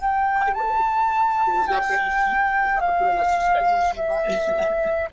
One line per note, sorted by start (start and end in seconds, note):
0.00 0.53 G5
0.53 1.66 A5
1.66 2.79 G5
2.80 3.93 F5
3.96 5.09 E5